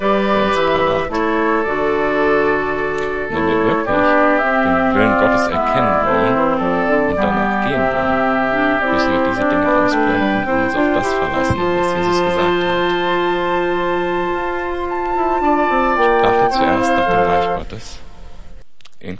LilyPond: <<
  \new Staff \with { instrumentName = "flute" } { \time 4/4 \tempo 4 = 109 d''4 e''4 cis''4 d''4~ | d''2 cis''4 d''4 | e''4 d''4 e''8 d''8 c''4 | d''2 e''2 |
d''8 c''8 d''4 g''2~ | g''4 a''2.~ | a''2~ a''8. c'''16 a''4~ | a''4 g''4. f''4. | }
  \new Staff \with { instrumentName = "oboe" } { \time 4/4 b'2 a'2~ | a'2. g'4~ | g'4 f'4 e'2 | a'4 g'2.~ |
g'2 b'4 c''4~ | c''1~ | c''1 | d''2 c''2 | }
  \new Staff \with { instrumentName = "clarinet" } { \time 4/4 g'2 e'4 fis'4~ | fis'2 e'4 d'4 | c'2 b4 c'4~ | c'4 b4 c'4. d'8 |
e'4 d'2 e'8 f'8 | g'8 e'8 f'2.~ | f'1~ | f'2 e'4 a'4 | }
  \new Staff \with { instrumentName = "bassoon" } { \time 4/4 g4 e4 a4 d4~ | d2 a4 b4 | c'2 gis4 a8 e8 | f8 d8 g4 c2 |
c'4. b8 a8 g8 c'8 d'8 | e'8 c'8 f2.~ | f2 f'4. e'8 | d'8 c'8 ais4 c'4 f4 | }
>>